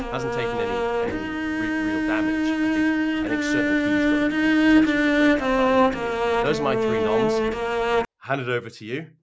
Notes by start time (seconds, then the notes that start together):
0.00 A#3
1.11 D#4
3.27 D4
4.30 D#4
4.85 D4
5.39 C4
5.93 A#3
6.46 A3
7.52 A#3